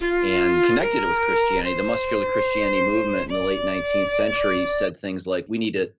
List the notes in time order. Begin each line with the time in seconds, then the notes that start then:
0.00 F4
0.80 A#4
1.63 C5
3.29 D5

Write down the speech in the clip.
and connected it with Christianity. The muscular Christianity movement in the late 19th century said things like, we need to